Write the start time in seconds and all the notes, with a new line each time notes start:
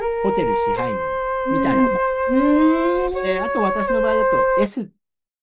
0.00 A#4
0.76 C5
3.13 C#5
3.87 C5